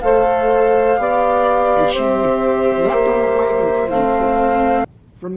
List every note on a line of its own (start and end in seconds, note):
0.00 0.98 A3
0.00 0.97 A4
0.00 0.99 C5
0.00 1.94 F5
0.97 1.94 B3
0.97 3.87 G4
0.97 1.92 D5
1.92 2.91 C4
1.92 4.83 C5
1.92 3.89 E5
2.92 3.88 A#3
3.89 4.84 A3
3.89 4.84 C4
3.89 4.84 F5